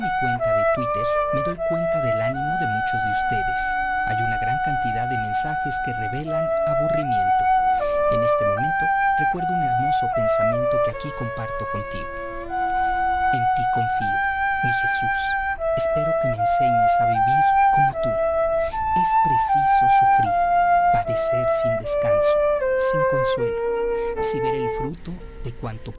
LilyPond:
\new Staff \with { instrumentName = "flute" } { \time 4/4 \tempo 4 = 77 fis''8 e''8 d''4 e''4 fis''4~ | fis''1 | e''4 fis''4 d''4 g''4 | fis''4 e''8 d''8 cis''2 |
fis''2 g''2 | e''4 f''4 g''4 e''4 | a''4 g''4 f''4 e''4 | d''4 c''4 ais'4 a'4 | }